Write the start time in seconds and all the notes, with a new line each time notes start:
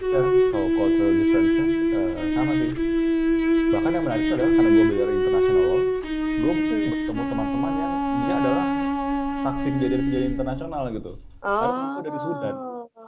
0.00 F#4
0.52 E4
2.16 D#4
2.76 E4
4.10 D#4
4.40 E4
4.92 F#4
6.03 D#4
7.13 C#4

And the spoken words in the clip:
juga kalau cultural differences eh, sama sih. Bahkan yang menarik itu adalah karena gue belajar international law, gue Hmm. bertemu teman-teman yang dia adalah saksi kejadian-kejadian internasional gitu. Oh. Temen gue dari Sudan.